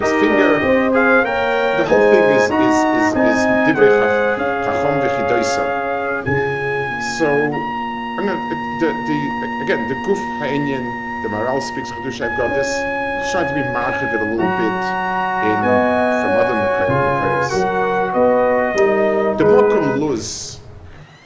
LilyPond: <<
  \new Staff \with { instrumentName = "trumpet" } { \time 4/4 \tempo 4 = 96 dis''4. f''8 g''4 gis''4 | ais''4 gis''4 fis''4 f''4~ | f''2 gis''2 | ais''1~ |
ais''2.~ ais''8 gis''8~ | gis''2. ais''4~ | ais''4 gis''2. | fis''4 dis''2 b'4 | }
  \new Staff \with { instrumentName = "horn" } { \time 4/4 ais'4 c''4 cis''4 c''4 | dis''2 c''4 cis''4~ | cis''2 gis'4 cis''4~ | cis''1~ |
cis''1~ | cis''1~ | cis''4 dis''4 cis''4. b'8 | ais'4 b'4 ais'4 gis'4 | }
  \new Staff \with { instrumentName = "trombone" } { \time 4/4 g'4. gis'8 ais'4 dis'4 | fis'4 dis'4 gis'2~ | gis'2 f'2~ | f'1~ |
f'1~ | f'2. fis'4~ | fis'2. f'4 | fis'2 dis'2 | }
  \new Staff \with { instrumentName = "tuba" } { \time 4/4 dis'8 d'8 c'4 ais4 gis4 | dis'4 c'4 gis4 cis'4~ | cis'2 cis4 ais4~ | ais1~ |
ais1 | cis'2. fis4~ | fis4 b4 cis'4 cis4 | fis4 b4 g4 gis4 | }
>>